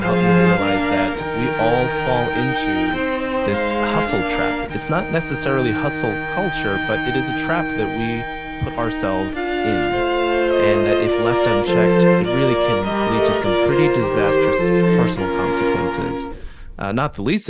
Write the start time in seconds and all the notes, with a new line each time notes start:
0.00 F3 G#4 C5 F5
0.57 A#3 D4 A#4
1.17 D#3 D#4 G5
2.33 D#4
2.92 C4 C5
3.50 G#3 F5
4.06 A#3 D4 A#4
4.69 D#3 D#4 G5
8.75 D#4
9.33 D4 F4 F5
9.91 A3 C5
10.50 D#5
11.06 A#3 A#4 D5
11.65 F3 A4 C5
12.23 A#3 A#4 D5
12.83 G3 G4 D#5
13.12 A3
13.43 A#3 F4 D5
13.69 C5
13.99 D#3 G4
14.56 F3 F4 A4
14.86 D#4
15.13 A#3 C#4 F4 A#4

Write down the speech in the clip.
helped me to realize that we all fall into this hustle trap. It's not necessarily hustle culture, but it is a trap that we put ourselves in. And that if left unchecked, it really can lead to some pretty disastrous personal consequences, uh, not the least